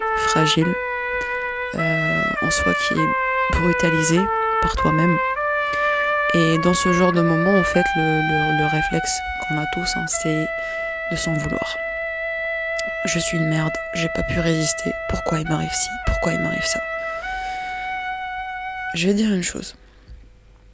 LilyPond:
\new Staff \with { instrumentName = "trumpet" } { \time 4/4 \tempo 4 = 101 a'4 b'2 e''4 | d''4 c''4 b'4 a'4 | c''4 d''2 cis''4 | d''4 g''2 fis''4~ |
fis''4 e''2.~ | e''1~ | e''2 fis''4 e''4~ | e''4 fis''2. | }